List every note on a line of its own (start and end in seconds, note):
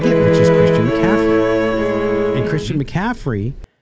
0.00 0.87 E3
0.00 0.87 G#3
0.00 2.63 E4
0.00 0.84 B4
0.84 2.61 A2
0.84 1.75 A3
0.84 2.58 C#5
1.77 2.64 G#3